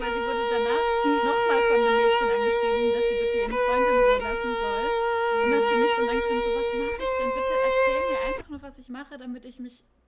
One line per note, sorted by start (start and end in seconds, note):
0.00 3.49 A#4
3.51 4.19 B4
4.19 6.98 A#4
6.99 8.38 C5